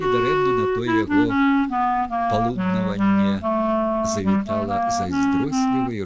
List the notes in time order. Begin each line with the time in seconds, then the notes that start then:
0.00 F#4
0.84 E4
1.07 D4
1.26 C#4
1.68 B3
2.09 A#3
2.54 F#3
2.95 G3
3.41 A3
4.22 G3
4.46 A3
4.66 A#3
5.08 C#4
5.47 C4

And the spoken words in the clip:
недарэмна на то яго палуднаванне завітала зайздрослівая